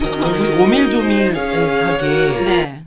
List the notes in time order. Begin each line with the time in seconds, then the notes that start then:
0.00 D#3 F#4 A#4 D#5
0.68 D#4
0.99 C5
1.32 C#4 G#4 C#5 F5
1.99 A#3 F#4 F#5
2.34 F4 A#5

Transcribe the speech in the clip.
얼굴이 오밀조밀하게. 네.